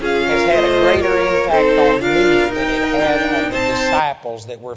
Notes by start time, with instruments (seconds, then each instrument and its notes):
0.00 cello C#4, viola F4, violin G#4 F5
0.28 violin A#4
0.49 cello A3, violin C5 D#5
0.99 cello A#3, violin A#4 C#5
1.50 cello C4, viola D#4, violin A4 C5
1.99 cello D4, viola F4, violin A#4 F5
2.49 cello D#4, viola D#4, violin G5
3.04 cello D4
3.49 cello C4, violin C5 A5